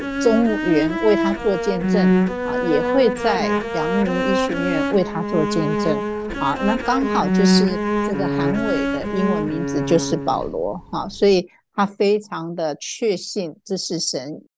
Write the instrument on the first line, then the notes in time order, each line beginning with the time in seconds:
cello
0.00 C#4
0.45 D#4
0.89 E4
1.35 A#3
1.82 F#3
2.27 B3
3.16 A#3
3.39 G#3
3.61 A#3
4.06 C4
4.52 C#4
4.94 G#3
6.34 C#4
6.56 C4
6.80 A#3
7.01 G#3
7.22 F#3
7.68 G#3
8.13 C#3
8.54 C#4
9.03 G#3
9.49 C#3